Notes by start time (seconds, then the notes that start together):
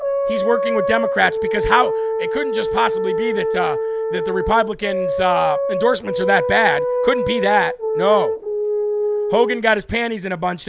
0.00 C#5
1.21 A4
4.81 C#5
6.03 B4
7.79 A4
8.42 G#4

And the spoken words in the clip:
he's working with Democrats because how it couldn't just possibly be that uh, that the Republicans' uh, endorsements are that bad. Couldn't be that. No. Hogan got his panties in a bunch.